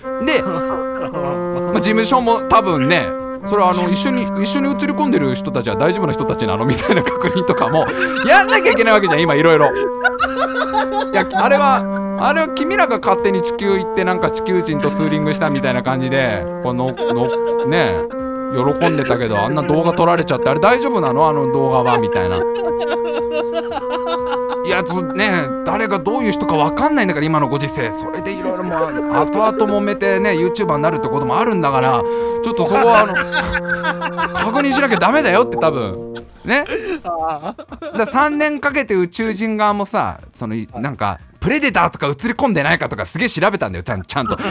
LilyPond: \new Staff \with { instrumentName = "bassoon" } { \time 4/4 \tempo 4 = 53 c'4 f4 c'4 g4~ | g4 a4 b4 c'4 | b4 c'4 g4 c'8 ais8 | a4 g4 f4 ais4 |
c'4 f4 ais2~ | ais4 b4 c'4 d'4 | dis'4. d'8 c'8 ais8 a4 | ais4 f2 ais,4 | }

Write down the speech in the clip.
で、 まあ、事務所も多分ね、それはあの一緒に一緒に映り込んでる人たちは大丈夫な人たちなの？みたいな確認とかもやんなきゃいけないわけじゃん今いろいろ。いやあれはあれは君らが勝手に地球行ってなんか地球人とツーリングしたみたいな感じでこののね喜んでたけどあんな動画撮られちゃってあれ大丈夫なの？あの動画は？みたいないやつね誰がどういう人か分かんないんだから今のご時世。それでいろいろもう後々揉めてね YouTuber になるってこともあるんだから ちょっとそこはあの確認しなきゃダメだよって多分。ね。だ3年かけて宇宙人側もさそのなんかプレデターとか映り込んでないかとかすげえ調べたんだよちゃんちゃんと。